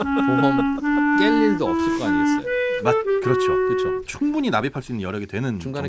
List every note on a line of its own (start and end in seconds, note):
0.00 0.79 C#4
0.79 1.60 D4
1.62 2.00 E4
2.00 2.41 D4
2.43 2.83 B4
2.83 3.03 A4
3.04 3.21 G4
3.21 4.02 F#4